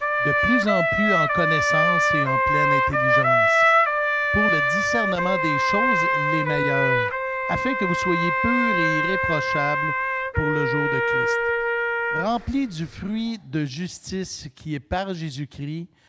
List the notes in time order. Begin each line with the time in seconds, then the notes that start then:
0.00 D5
0.66 E5
1.28 D5
2.26 C5
2.92 D5
3.23 E5
3.85 D5
5.17 C5
6.45 B4
7.11 C5
10.34 A#4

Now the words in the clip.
de plus en plus en connaissance et en pleine intelligence, pour le discernement des choses les meilleures, afin que vous soyez purs et irréprochables pour le jour de Christ, remplis du fruit de justice qui est par Jésus-Christ,